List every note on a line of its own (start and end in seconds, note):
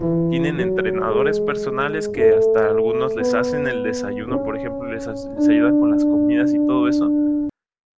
0.00 0.54 E3
0.56 1.07 F#3
1.07 2.14 G#3
2.17 3.18 A3
3.18 4.25 B3
4.31 5.36 C#4
5.36 7.50 D4